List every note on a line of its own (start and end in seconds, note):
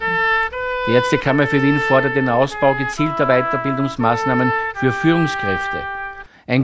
0.00 0.50 A4
0.51 1.24 B4
1.24 2.49 A4
2.49 2.96 G#4
2.96 3.96 E4
3.99 4.74 A4
4.74 6.24 G4